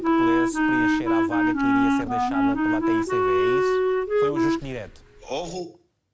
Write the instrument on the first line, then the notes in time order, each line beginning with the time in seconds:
clarinet
0.00 E4
0.51 D#4
1.02 E4
1.28 D#4
1.53 C#4
2.05 B3
2.30 C#4
2.54 D#4
2.79 E4
3.06 F#4
4.06 G#4
4.32 E4